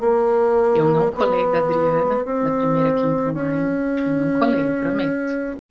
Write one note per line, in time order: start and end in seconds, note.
0.00 1.11 A#3
1.15 2.25 B3
2.25 3.33 C4
3.33 5.56 C#4